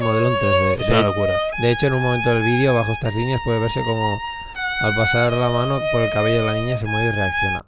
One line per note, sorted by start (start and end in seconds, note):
0.00 0.76 C#5
0.78 1.52 D#5
1.52 3.03 G#5
3.04 4.54 A#5
4.54 5.28 F#5
5.28 6.80 D#5
6.85 7.60 G#5